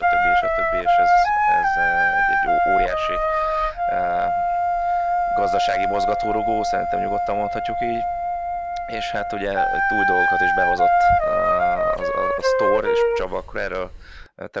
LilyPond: \new Staff \with { instrumentName = "flute" } { \time 4/4 \tempo 4 = 145 f''4 e''4 f''4 gis''4 | g''2 f''4 dis''4~ | dis''4 f''2.~ | f''1~ |
f''1~ | f''2. g''4~ | g''2 f''4 dis''4 | f''8 dis''8 cis''4 c''4 ais'4 | }